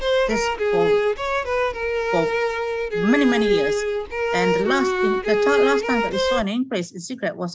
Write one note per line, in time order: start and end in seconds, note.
0.00 0.28 C5
0.28 0.57 A#4
0.58 1.16 G#4
1.16 1.45 C#5
1.45 1.73 B4
1.73 2.89 A#4
2.89 4.06 G#4
4.10 4.65 A#4
4.65 5.23 F#4
5.24 5.81 G#4
5.81 6.11 A#4
6.12 6.41 C5